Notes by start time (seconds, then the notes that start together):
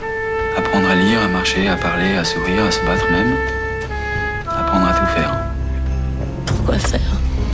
0.00 A4
1.64 G#4
2.22 A4
3.88 G#4
4.44 E4